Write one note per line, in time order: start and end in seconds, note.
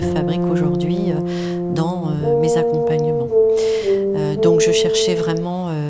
0.00 2.18 F3
2.21 3.28 A#3
3.28 3.82 A3
3.82 4.35 G3
4.35 5.44 A3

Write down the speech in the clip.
fabrique aujourd'hui dans mes accompagnements. donc je cherchais vraiment